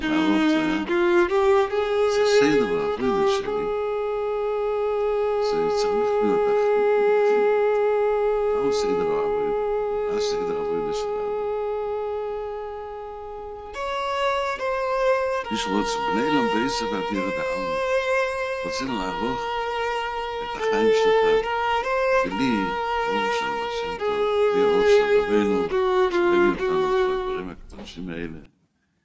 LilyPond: \new Staff \with { instrumentName = "violin" } { \time 4/4 \tempo 4 = 70 dis'4 f'8 g'8 gis'4. g'8 | gis'1~ | gis'1~ | gis'1 |
cis''4 c''4 ais'2 | c''2 ais'2 | a'4 ais'8 c''8 ais'2 | gis'2 fis'8 f'8 fis'4 | }